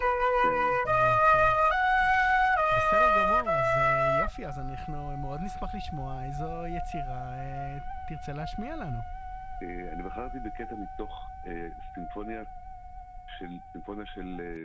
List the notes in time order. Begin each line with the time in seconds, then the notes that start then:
0.00 B4
0.85 D#5
1.70 F#5
2.56 D#5
3.45 E5
4.26 F#5